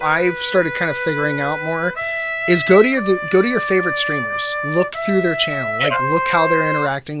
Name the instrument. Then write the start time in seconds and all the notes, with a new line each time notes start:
trumpet
0.00 B4
1.95 E5
2.96 D5
4.93 E5
5.90 C5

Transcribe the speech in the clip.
I've started kind of figuring out more is go to your go to your favorite streamers, look through their channel, like look how they're interacting